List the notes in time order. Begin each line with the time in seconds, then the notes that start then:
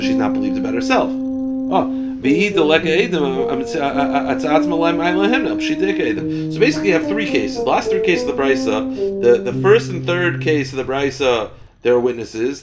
0.00 C4
2.23 G#3
2.51 G3
2.81 F3
3.35 A#3
3.92 C4
4.48 D4
5.03 D#4
6.16 D#3
6.72 D#4
7.02 D4
7.27 C4
7.54 A#3
7.83 A3
8.13 B3
8.41 C4
8.96 G3
9.50 C3